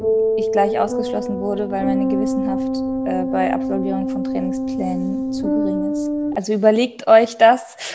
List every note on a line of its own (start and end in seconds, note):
0.00 0.88 A3
0.88 1.79 B3
1.80 5.43 C4
5.43 6.33 D4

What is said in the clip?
ich gleich ausgeschlossen wurde, weil meine Gewissenhaft äh, bei Absolvierung von Trainingsplänen zu gering ist. Also überlegt euch das,